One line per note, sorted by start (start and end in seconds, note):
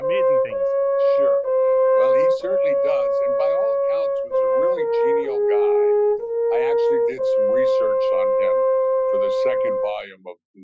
0.00 0.48 C5
0.49 1.44 C#5
1.44 2.39 C5
2.40 4.30 C#5
4.30 4.76 C5
4.76 5.23 A#4
5.23 6.19 G#4
6.19 7.14 A#4
7.17 10.01 C5